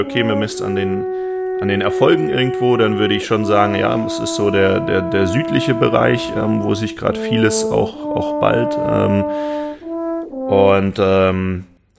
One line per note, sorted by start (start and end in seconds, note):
0.00 0.46 C#4
0.46 3.27 F#4
3.27 7.02 E4
7.04 7.93 A3
7.93 9.80 D4
9.81 10.27 E4
10.30 10.77 C4